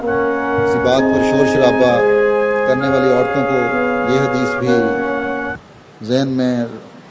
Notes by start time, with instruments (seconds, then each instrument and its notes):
0.00 tuba A#3, trombone C#4, horn A#4, trumpet F#5
0.93 tuba C4, trombone D#4, horn G#4, trumpet G#5
1.86 tuba G#3, trombone G#4, horn C5
2.77 tuba C#4, horn C#5, trumpet F5
3.71 tuba B3
4.63 tuba A#3, trombone C#4, trumpet F#5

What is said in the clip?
اسی بات پر شور شرابہ کرنے والی عورتوں کو یہ حدیث بھی ذہن میں